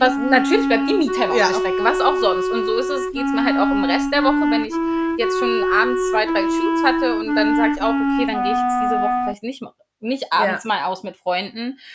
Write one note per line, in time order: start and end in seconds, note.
0.00 1.03 C#4
1.04 3.11 F#4
3.12 4.13 C#4
4.13 4.65 D4
4.69 5.18 E4
5.18 6.21 F#4
6.23 7.24 E4
7.24 7.76 D4
7.79 8.30 C#4
8.30 9.33 B3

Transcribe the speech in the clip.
was, natürlich bleibt die Me-Time Ja. auf der Strecke, was auch sonst. Und so ist es, geht es mir halt auch im Rest der Woche, wenn ich jetzt schon abends zwei, drei Shoots hatte und dann sage ich auch, okay, dann gehe ich jetzt diese Woche vielleicht nicht, mal- nicht abends mal aus mit Freunden,